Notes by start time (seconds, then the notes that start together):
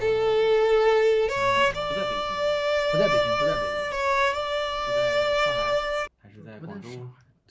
0.00 A4
1.28 C#5
1.74 D5
3.91 C#5
4.33 D5